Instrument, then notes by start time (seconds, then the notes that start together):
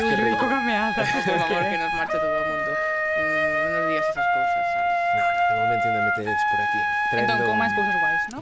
trumpet
0.00 G#5
2.08 D#5
4.15 F5
6.25 G#5